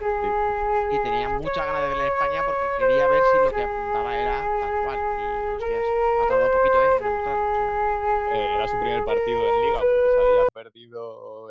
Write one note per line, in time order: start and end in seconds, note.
0.00 1.40 G#4
1.44 2.80 C#5
2.80 3.50 C5
3.51 5.60 G#4
5.60 6.29 A#4
6.29 6.99 C5
7.00 9.07 G#4
9.07 9.77 A#4
9.79 10.49 B4